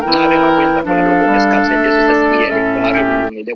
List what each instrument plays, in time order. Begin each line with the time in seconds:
0.00 bassoon E3, clarinet E4, oboe A#4, flute G5
0.82 bassoon F3, clarinet D4, oboe A4, flute F5
1.26 bassoon G3
1.65 bassoon A3, flute E5
2.07 flute D5
2.46 bassoon A2, clarinet C#4, flute E5
2.92 oboe G4